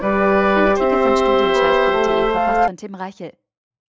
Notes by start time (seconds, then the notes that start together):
0.00 G3 G4 B4 D5
0.75 C4 C5 E5
1.53 B3
1.92 A3
2.33 A4 F5